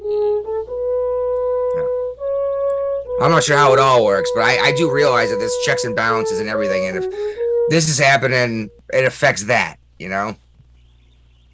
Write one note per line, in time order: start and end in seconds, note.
0.00 0.43 G#4
0.44 0.66 A4
0.67 2.17 B4
2.17 3.04 C#5
3.05 3.46 B4
3.46 3.89 G#4
3.90 6.05 B4
6.05 6.48 A4
6.48 6.91 C#5
6.91 7.12 F#4
7.12 7.33 G#4
7.36 7.79 A#4